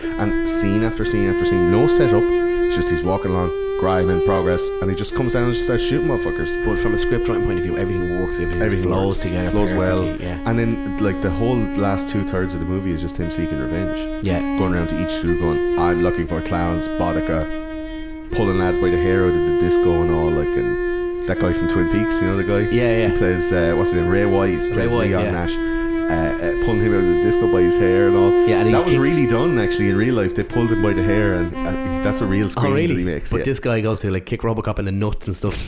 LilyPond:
\new Staff \with { instrumentName = "viola" } { \time 4/4 \tempo 4 = 59 e'4 f'2 g'4~ | g'4 f'2.~ | f'4 dis'4 cis'2~ | cis'4 dis'4 cis'8 dis'8 f'4 |
dis'2 f'2~ | f'4 e'4 f'2~ | f'4 e'4 f'2~ | f'2 e'4 c'4 | }